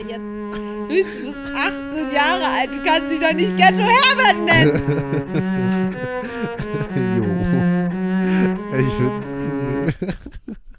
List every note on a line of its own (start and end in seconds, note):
0.00 1.32 G#3
1.32 1.98 C#4
1.98 2.64 C4
2.66 3.29 C#4
3.29 3.95 F#3
3.95 4.61 G#3
4.61 5.26 C#3
5.26 5.92 F#3
5.93 6.25 B3
6.25 6.58 A#3
6.59 6.89 G#3
6.89 7.22 F#3
7.25 7.91 F3
7.92 8.56 F#3
8.56 9.22 G#3
9.23 9.89 C#3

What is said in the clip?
jetzt, Luis, du bist 18 Jahre alt, du kannst dich doch nicht Ghetto Herbert nennen. jo. Ich finde es cool.